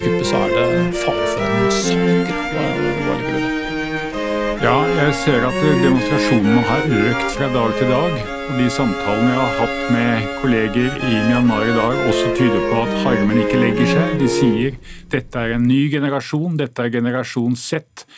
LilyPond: <<
  \new Staff \with { instrumentName = "violin" } { \time 4/4 \tempo 4 = 131 c''2 d''4 e''4 | f''2. g''4~ | g''4 dis''4 f''2 | ais''4 gis''4 fis''4 f''4 |
dis''2 f''2~ | f''2.~ f''8 fis''8 | gis''4 fis''4 f''8 dis''8 cis''4 | dis''8 cis''8 c''4 cis''4 ais'4 | }
  \new Staff \with { instrumentName = "violin" } { \time 4/4 a'8 ais'8 c''4 ais'2 | a'4 ais'2.~ | ais'4 c''4 gis'4 cis''4~ | cis''4 c''4 ais'4 gis'8 ais'8 |
c''2 cis''2~ | cis''1 | dis''4 cis''4 c''4 ais'4~ | ais'4 gis'2. | }
  \new Staff \with { instrumentName = "viola" } { \time 4/4 f'2. g'4 | c'4 d'8 dis'8 f'8 d'8 dis'4~ | dis'2 cis'2 | fis'8 f'8 dis'4 cis'8 dis'8 f'8 g'8 |
gis'1~ | gis'1~ | gis'4 cis'8 dis'8 f'2 | dis'2 cis'8 dis'8 f'4 | }
  \new Staff \with { instrumentName = "cello" } { \time 4/4 f8 g8 a8 f8 ais8 a8 g4 | f4 ais8 c'8 d'8 ais8 dis'4 | dis4 gis4 cis'8 c'8 ais8 gis8 | fis4 gis4 ais8 c'8 cis'4 |
gis2 cis'2~ | cis'1 | c'4 ais4 a4 ais8 gis8 | g4 gis8 g8 f4 cis4 | }
>>